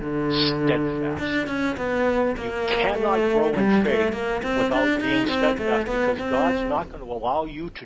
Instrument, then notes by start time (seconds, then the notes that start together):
cello
0.00 D3
1.18 D4
1.47 C#4
1.76 B3
2.37 A#3
2.94 A3
3.56 G3
3.86 A3
4.12 A#3
4.43 C4
4.72 D4
5.00 D#4
5.27 C4
5.57 A3
5.86 B3
6.18 C4